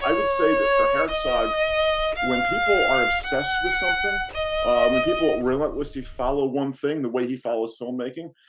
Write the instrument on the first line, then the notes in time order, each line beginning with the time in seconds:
violin
0.00 C#5
1.08 D#5
2.15 F5
3.23 F#5
4.34 D#5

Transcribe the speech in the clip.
I would say that for Herzog, when people are obsessed with something, uh, when people relentlessly follow one thing, the way he follows filmmaking,